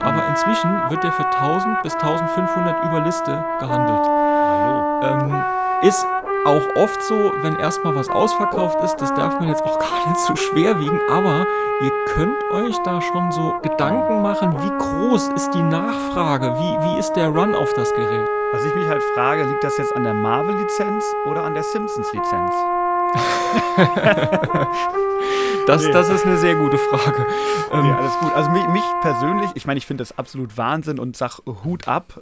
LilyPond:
\new Staff \with { instrumentName = "trombone" } { \time 4/4 \tempo 4 = 65 e'4 fis'4 e'2 | d'4.~ d'16 fis'4 g'4~ g'16~ | g'8. f'8 dis'8 cis'8 dis'8 f'8 g'8 gis'16~ | gis'4.~ gis'16 f'4 dis'4 cis'16~ |
cis'4.~ cis'16 dis'4 gis'4~ gis'16~ | gis'1 | f'2 dis'8 f'8 g'4 | gis'2 f'2 | }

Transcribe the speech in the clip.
aber inzwischen wird der für 1000 bis 1500 über Liste gehandelt. Hallo. Ähm, ist auch oft so, wenn erstmal was ausverkauft ist, das darf man jetzt auch gar nicht zu schwer wiegen, aber ihr könnt euch da schon so Gedanken mhm. machen, wie groß ist die Nachfrage, wie, wie ist der Run auf das Gerät? Was ich mich halt frage, liegt das jetzt an der Marvel-Lizenz oder an der Simpsons-Lizenz? Das, nee. das ist eine sehr gute Frage. Ähm, nee, alles gut. Also mich, mich persönlich, ich meine, ich finde das absolut Wahnsinn und sag Hut ab